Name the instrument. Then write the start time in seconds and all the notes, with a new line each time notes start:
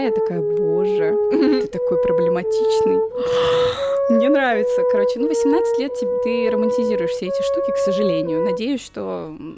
horn
0.00 A4
0.31 G#4
1.71 B4
2.41 A4
3.10 B4
3.74 C#5
4.49 B4
5.16 A#4
5.86 B4
7.24 C#5
8.25 B4